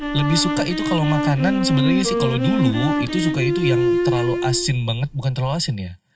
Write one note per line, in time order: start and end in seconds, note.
0.00 0.67 D4
0.69 1.00 D#4
1.00 1.34 D4
1.38 2.04 C4
2.04 2.37 A#3
2.37 2.71 C4
2.73 3.07 D4
3.08 3.36 D#4
3.36 4.71 F4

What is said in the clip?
lebih suka itu kalau makanan sebenarnya sih kalau dulu itu suka itu yang terlalu asin banget. Bukan terlalu asin ya